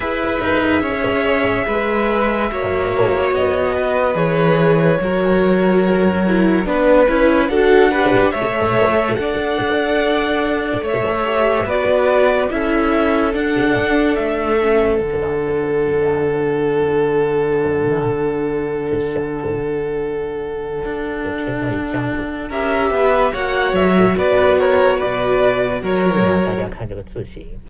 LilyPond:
<<
  \new Staff \with { instrumentName = "violin" } { \time 4/4 \tempo 4 = 72 e''1 | dis''4 cis''2. | b'4 fis''4 e''4 fis''4~ | fis''4 e''4 d''4 e''4 |
fis''4 e''4 fis''2~ | fis''1~ | fis''2. e''4 | fis''8 e''8 d''8 cis''8 d''4 cis''4 | }
  \new Staff \with { instrumentName = "violin" } { \time 4/4 b'4 cis''4 b'4 cis''4~ | cis''8 b'4. ais'2 | b'4 a'8 b'8 cis''4 d''4~ | d''4 cis''4 b'4 a'4~ |
a'1~ | a'1~ | a'2. ais'8 b'8 | cis''4 b'8 ais'8 b'4 ais'4 | }
  \new Staff \with { instrumentName = "viola" } { \time 4/4 gis'2. fis'4~ | fis'4 gis'4 fis'4. e'8 | d'8 e'8 fis'8 g'8 a'2~ | a'4. g'8 fis'4 e'4 |
d'4. cis'8 d'2~ | d'1~ | d'2. g'4 | fis'1 | }
  \new Staff \with { instrumentName = "cello" } { \time 4/4 e'8 dis'8 cis'4 gis4 ais4 | b4 e4 fis2 | b8 cis'8 d'4 a4 d'4~ | d'4 a4 b4 cis'4 |
d'4 a4 d2~ | d1~ | d4 d'2 cis'8 b8 | ais8 fis8 b4 b,4 fis4 | }
>>